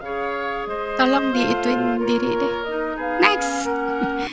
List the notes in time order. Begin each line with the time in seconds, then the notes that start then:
0.00 C#3 G#4 C#5 F5
0.66 G#3 C5 D#5
1.32 A3 F4 F5
1.98 A#3 A#4 C#5
2.64 D#4 D#5
2.96 B3 G#4 F5
3.33 C#4
3.63 A#3 A#4 F#5